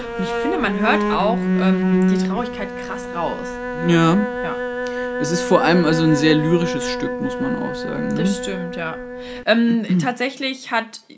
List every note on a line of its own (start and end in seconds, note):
0.00 0.59 A#3
0.64 1.18 G#3
1.18 2.36 F#3
2.38 9.43 B3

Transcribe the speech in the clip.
Und ich finde, man hört auch ähm, die Traurigkeit krass raus. Ja. Ja. Es ist vor allem also ein sehr lyrisches Stück, muss man auch sagen. Ne? Das stimmt, ja. Ähm, tatsächlich hat,